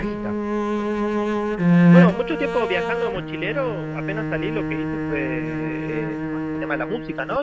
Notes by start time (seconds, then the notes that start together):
0.00 G#3
1.57 F3
2.09 A#3
3.15 D#3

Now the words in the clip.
guita? Bueno, mucho tiempo viajando de mochilero, apenas salí lo que hice fue eh, con el tema de la música, ¿no?